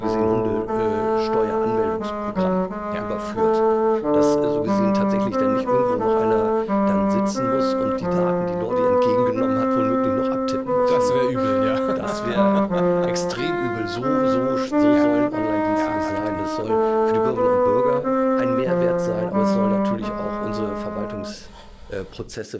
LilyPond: \new Staff \with { instrumentName = "bassoon" } { \time 4/4 \tempo 4 = 90 a,4 a2 gis8 fis8 | gis4 a4 d4 g4 | c'8 b8 a4 g4 c'4 | f4 b4 c'2 |
b4 c'4 gis8 g8 f4 | f'4 c'4 d'4 dis'4~ | dis'4 a4 b4 c'4 | f4 g4 gis2 | }